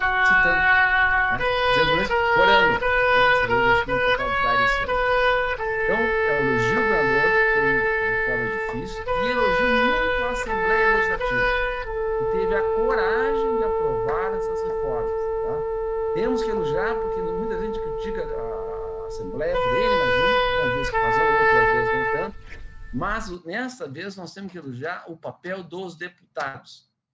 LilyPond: \new Staff \with { instrumentName = "oboe" } { \time 4/4 \tempo 4 = 86 fis'2 b'4 ais'4 | b'4 ais'8 b'8 cis''4 b'4 | a'1~ | a'4 b'2 a'4 |
b'4 a'2.~ | a'1~ | a'1 | b'2 a'2 | }